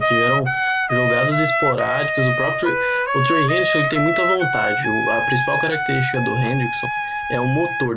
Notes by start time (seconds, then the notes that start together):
0.00 D#5
0.45 F#5
0.89 D#5
1.31 E5
1.78 D#5
2.64 B4
3.06 C#5
3.48 D#5
3.94 E5
4.39 F#5
4.83 G#5
5.71 F#5
6.14 G#5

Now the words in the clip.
tiveram jogadas esporádicas, o próprio o Trey Hendrickson, ele tem muita vontade. O, a principal característica do Hendrickson é o motor